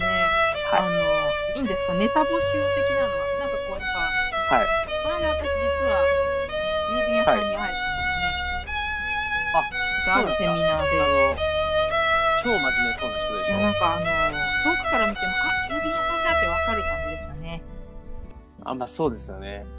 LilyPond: \new Staff \with { instrumentName = "violin" } { \time 4/4 \tempo 4 = 111 e''4 d''2 cis''4~ | cis''2. fis''4 | e''4 dis''4 cis''2 | dis''2 fis''2 |
gis''2 fis''4 dis''4 | cis''4 dis''4 e''4 fis''4 | dis''2 e''8 fis''4 e''8 | fis''4 e''2. | }